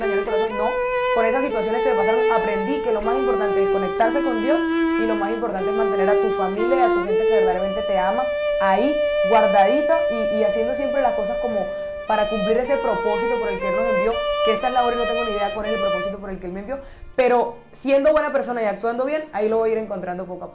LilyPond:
\new Staff \with { instrumentName = "violin" } { \time 4/4 \tempo 4 = 119 g'8 a'8 b'2 a'4~ | a'2 g'2 | e'2. g'4~ | g'4 f'4 a'4 d''4~ |
d''1~ | d''1 | dis''4 ais'2 c''4 | d''4 dis''2 d''4 | }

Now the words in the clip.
dañar el corazón. No, con esas situaciones que me pasaron aprendí que lo más importante es conectarse con Dios y lo más importante es mantener a tu familia y a tu gente que verdaderamente te ama ahí guardadita y, y haciendo siempre las cosas como para cumplir ese propósito por el que Él nos envió, que esta es la hora y no tengo ni idea cuál es el propósito por el que Él me envió, pero siendo buena persona y actuando bien, ahí lo voy a ir encontrando poco a